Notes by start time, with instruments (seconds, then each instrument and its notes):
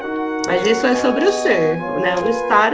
0.00 tuba D#4, trombone F#4, horn A#4, trumpet F#5
0.45 tuba C#4
0.88 tuba B3, horn D#5, trumpet G#5
1.79 trombone F4, horn C#5
1.96 tuba C#4
2.20 tuba A#3, horn B4